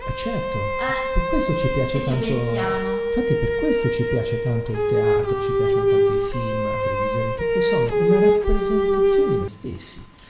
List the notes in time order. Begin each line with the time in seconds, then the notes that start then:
0.00 C5
2.12 A#4
4.74 G#4
5.25 G4
6.32 C5
7.38 A#4
7.89 G#4
8.44 G4